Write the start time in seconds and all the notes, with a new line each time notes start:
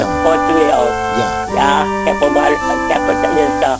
0.00 B3 D4 D5 G5
0.73 A3 A4 C5 F#5
1.46 G3 G4 D5 A#5
2.19 D4 F4 A5
2.59 C4 E4
2.90 B3 D4 G5